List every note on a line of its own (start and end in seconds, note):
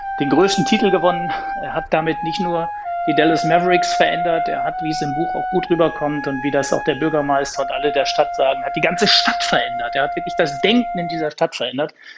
0.00 1.87 G5
1.91 2.83 G#5
2.83 4.71 F5
4.71 5.64 F#5
5.64 7.51 G#5
7.53 11.27 F5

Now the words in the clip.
den größten Titel gewonnen. Er hat damit nicht nur die Dallas Mavericks verändert. Er hat, wie es im Buch auch gut rüberkommt und wie das auch der Bürgermeister und alle der Stadt sagen, hat die ganze Stadt verändert. Er hat wirklich das Denken in dieser Stadt verändert.